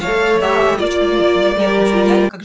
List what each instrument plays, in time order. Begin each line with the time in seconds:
0.00 cello A3, viola A4, violin C#5 F5
0.41 viola G4, violin E5
0.78 cello A#3, viola F4, violin D5
1.55 cello G3, viola G4, violin A#4
1.93 viola F4